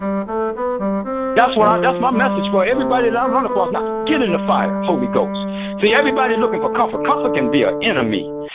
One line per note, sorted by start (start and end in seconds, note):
0.00 0.25 G3
0.27 0.53 A3
0.55 0.78 B3
0.78 1.04 G3
1.04 1.57 C4
1.58 2.11 F3
2.11 2.64 G3
2.69 3.20 C3
3.20 3.46 C4
3.46 3.72 B3
3.72 4.25 A3
4.25 5.84 G3
5.85 6.91 A3
6.91 8.48 D3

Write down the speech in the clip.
That's what I, uh-huh. that's my message for everybody that I run across now. Get in the fire, Holy Ghost. See, everybody looking for comfort. Comfort can be an enemy.